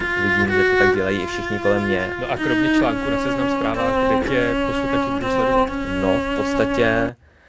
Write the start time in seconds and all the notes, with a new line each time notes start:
0.00 F4
0.48 F#4
0.94 F4
2.37 D#4
2.84 C#4
3.74 C4
4.27 C#4
5.21 C4
5.68 C#4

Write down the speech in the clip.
vidím, že to tak dělají i všichni kolem mě. No a kromě článku na Seznam zprávách, kde tě posluchači můžou sledovat? No, v podstatě